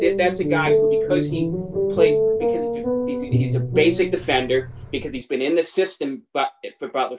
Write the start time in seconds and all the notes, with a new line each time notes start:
0.00 G3
0.21 F#3
0.42 D3
0.65 A3
1.07 D3
1.32 E3
1.51 F#3
1.74 G3
1.96 A3
2.40 A#3
2.83 B3
3.31 B2
3.72 F#3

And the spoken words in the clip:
that's a guy who, because he plays, because he's a, he's, a basic defender, because he's been in the system but for Butler